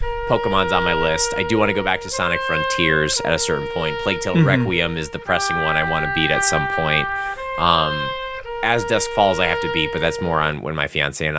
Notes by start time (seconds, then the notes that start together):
0.02 A#4
2.11 C5
3.16 A#4
5.25 G4
7.36 C5
8.44 A#4